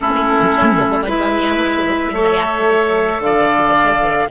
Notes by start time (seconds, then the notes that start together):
0.00 A3 C#4 E4 A4
1.04 G#3 E4 B4 E5
2.12 A3 A4 C#5
3.19 D3 F5
3.25 D5